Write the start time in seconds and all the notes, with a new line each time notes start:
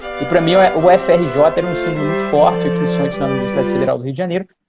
0.00 B3 G4 D5 F5
0.76 C4 C5 E5
1.17 B3
1.57 A3 F4 F5
1.95 G3 G4 E5
2.33 F3 A4 D5
3.11 G3 G4 B4
3.53 F4